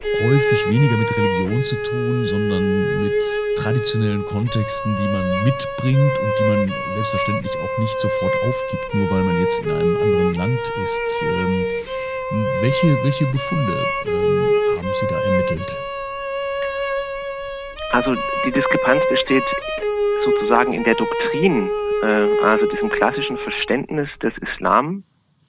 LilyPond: \new Staff \with { instrumentName = "violin" } { \time 4/4 \tempo 4 = 81 gis'4 ais'4 gis'2~ | gis'2 cis''2 | c''4 cis''4 c''2 | ais'4 gis'4 ais'2 |
c''2 cis''4 gis'4 | c''4 cis''2. | dis''8 cis''8 c''4 cis''8 dis''16 gis'4~ gis'16 | ais'4 gis'2. | }